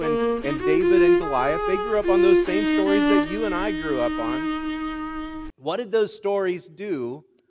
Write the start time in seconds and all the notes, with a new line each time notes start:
0.01 A#3
0.43 D#4
0.59 F#4
0.81 F4
1.21 G#4
2.03 F4
2.47 D#4
2.86 D4
3.25 D#4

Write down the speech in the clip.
and, and David and Goliath. They grew up on those same stories that you and I grew up on. What did those stories do